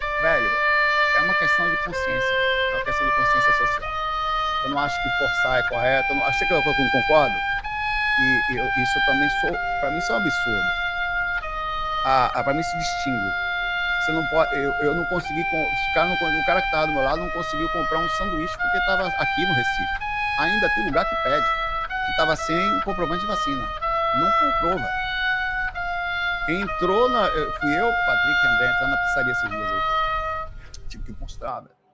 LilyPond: \new Staff \with { instrumentName = "oboe" } { \time 4/4 \tempo 4 = 63 d''2 c''4 d''4 | dis''4 f''4 g''2 | gis''4 g''4 f''2 | dis''4 f''2. |
g''2 dis''4. f''8 | g''4 gis''4 e''4 fis''8 e''8 | dis''4 e''4 fis''4 f''4 | dis''4 f''2 dis''4 | }